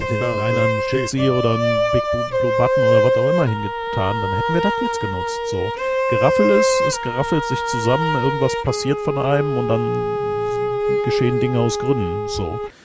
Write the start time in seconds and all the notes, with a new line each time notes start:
0.00 C5
1.17 D5
2.31 C5
3.46 A#4
5.77 C5
6.92 A#4
8.65 G#4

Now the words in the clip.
Hätte klar, einer einen Jitsi oder einen Big Blue Button oder was auch immer hingetan, dann hätten wir das jetzt genutzt. So. Geraffel ist, es geraffelt sich zusammen, irgendwas passiert von einem und dann geschehen Dinge aus Gründen. So.